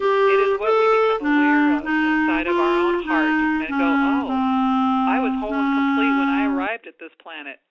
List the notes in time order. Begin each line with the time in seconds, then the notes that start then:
0.00 G4
0.62 A4
1.20 D4
1.82 D#4
2.44 F4
3.03 D#4
3.68 C#4
4.25 C4
5.47 C#4